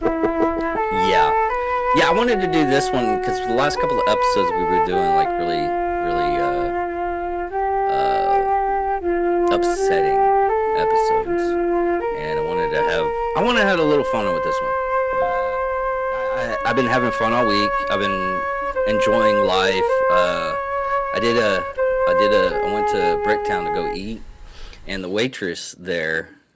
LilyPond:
\new Staff \with { instrumentName = "flute" } { \time 4/4 \tempo 4 = 80 e'4 a'4 b'4 fis'4~ | fis'4 b'4 a'8 g'8 f'4~ | f'2 g'2 | f'4 g'4 a'4 f'4 |
ais'2 c''2~ | c''2 cis''2~ | cis''4 c''4 ais'8 c''8 cis''4~ | cis''4 c''4 gis'2 | }